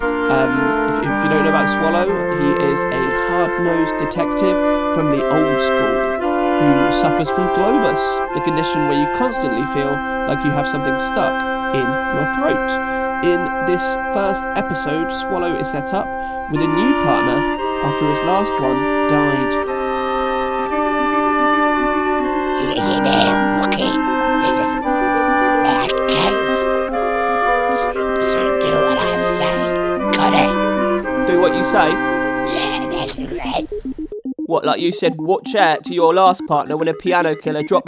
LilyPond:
<<
  \new Staff \with { instrumentName = "flute" } { \time 4/4 \tempo 4 = 58 ais'2 c''2 | d''4 e''4 f''4 g''4 | a''4 g''2.~ | g''1 |
ais''2. a''4~ | a''2 g''4 a''4 | g''4 dis''4 f''4 dis''8 d''8 | dis''4 d''4 c''2 | }
  \new Staff \with { instrumentName = "oboe" } { \time 4/4 f'4 g'4 a'2 | b'4 c''4 b'4 c''4~ | c''1~ | c''1 |
d''4 c''4 d''4 dis''4 | d''4. c''8 ais'4 c''4 | d''4 c''4 d''4 c''4~ | c''4 b'4 g'2 | }
  \new Staff \with { instrumentName = "clarinet" } { \time 4/4 d'2 f'2~ | f'4 g'4 f'4 g'4 | f'4 e'2.~ | e'1 |
f'4 g'2.~ | g'4 fis'4 d'4 dis'4 | d'4 g'4 gis'4 g'4 | gis'8 f'8 d'8 dis'16 f'16 dis'2 | }
  \new Staff \with { instrumentName = "bassoon" } { \time 4/4 ais8 a8 g4 f4 f'8 dis'8 | d'4 c'4 d'4 e'4 | f'4 c'2.~ | c'1 |
d'4 dis'4 d'4 c'4 | d'2 g4 c'4 | b4 c'4. b8 c'4 | f4 g4 c2 | }
>>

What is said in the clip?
Um, if, if you don't know about Swallow, he is a hard nosed detective from the old school who suffers from globus, the condition where you constantly feel like you have something stuck in your throat. In this first episode, Swallow is set up with a new partner after his last one died. This is bad case. So, so do what I say. Got it? Do what you say. Yeah, that's right. What, like you said, watch out to your last partner when a piano killer dropped